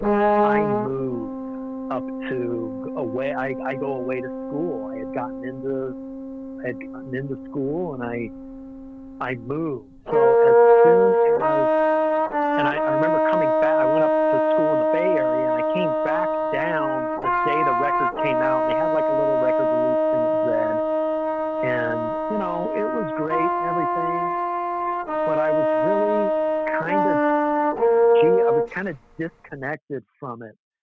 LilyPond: \new Staff \with { instrumentName = "trombone" } { \time 4/4 \tempo 4 = 67 gis4 c'2.~ | c'1~ | c'2.~ c'16 ais8.~ | ais8. dis'4 d'8 dis'4.~ dis'16~ |
dis'2.~ dis'16 f'8.~ | f'16 dis'2.~ dis'8.~ | dis'2 f'2 | dis'2 d'4 ais4 | }